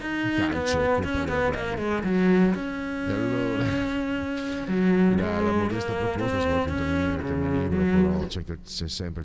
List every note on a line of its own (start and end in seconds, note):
0.00 0.50 D#4
0.52 1.03 B3
1.03 1.28 C#4
1.28 1.53 B3
1.54 1.77 A#3
1.77 2.02 G#3
2.03 2.54 F#3
2.54 4.68 C#4
4.68 5.18 F#3
5.20 5.70 G#3
5.70 6.19 A#3
6.19 6.68 C4
6.68 7.18 C#4
7.22 7.71 C#3
7.71 8.21 F#3